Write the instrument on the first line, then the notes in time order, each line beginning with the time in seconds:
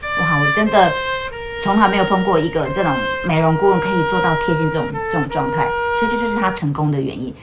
oboe
0.01 D5
0.65 C5
1.31 A#4
2.64 C5
3.31 A#4
4.93 A4
5.29 A#4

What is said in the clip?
哇，我真的从来没有碰过一个这种美容顾问可以做到贴心这种这种状态，所以这就是他成功的原因。